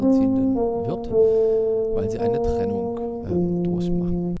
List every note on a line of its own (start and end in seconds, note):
0.00 0.55 C4
0.55 1.10 A#3
1.10 2.18 A3
2.18 3.27 A#3
3.29 4.37 F3